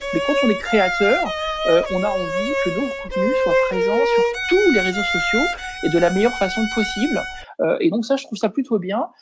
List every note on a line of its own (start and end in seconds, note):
0.00 0.62 C#5
0.65 1.25 F5
1.25 1.85 D#5
1.85 3.08 C#5
3.10 3.72 C5
3.72 4.34 A#4
4.34 4.93 F#5
4.93 5.54 F5
5.58 7.43 F#5